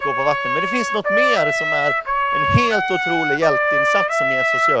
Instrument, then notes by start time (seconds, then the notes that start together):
trumpet
0.00 C#5
1.04 D5
1.35 E5
2.05 C#5
2.70 F#5
3.41 D5
4.08 E5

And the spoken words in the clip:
går på vattnet. Men det finns något mer som är en helt otrolig hjälteinsats som Jesus gör.